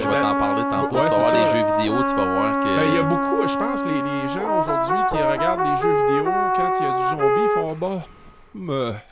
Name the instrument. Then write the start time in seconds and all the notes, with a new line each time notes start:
trombone
0.00 C#4
0.95 D#4
1.87 C#4
4.46 D#4
4.67 E4
4.88 F#4
5.13 D#4
5.37 E4
5.57 F#4
5.81 G#4
6.25 F#4
7.19 G#4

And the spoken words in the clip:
Je vais t'en parler tantôt. Ouais, tu vas voir les jeux vidéo, tu vas voir que. Ben, il y a beaucoup, je pense, les, les gens aujourd'hui qui regardent les jeux vidéo, quand il y a du zombie, ils font bah, me-